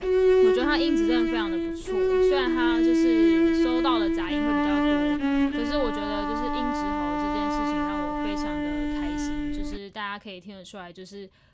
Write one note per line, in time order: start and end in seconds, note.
0.02 0.59 F#4
0.59 1.81 E4
1.87 2.45 F#4
2.45 4.29 E4
4.29 5.19 D4
5.19 5.50 C#4
5.52 9.77 D4